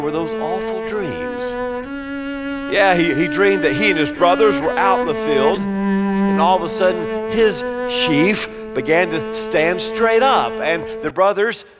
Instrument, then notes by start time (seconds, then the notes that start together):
cello
0.00 A3
0.92 B3
1.83 C#4
2.77 D4
4.17 C#4
4.65 B3
5.07 A3
5.56 G3
6.47 A3
7.41 B3
8.30 A3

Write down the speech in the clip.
were those awful dreams. Yeah, he, he dreamed that he and his brothers were out in the field, and all of a sudden his sheaf began to stand straight up, and the brothers,